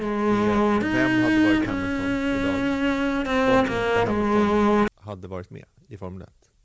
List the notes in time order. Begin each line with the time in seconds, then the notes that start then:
0.00 G#3
0.81 D#4
1.65 C#4
3.25 C4
3.67 A#3
4.07 G#3